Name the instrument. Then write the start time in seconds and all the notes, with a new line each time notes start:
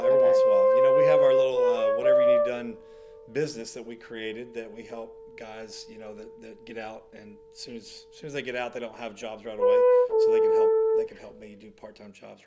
horn
0.00 C5
1.53 B4
1.75 C#5
2.02 D5
2.52 A4
9.58 B4
10.10 A4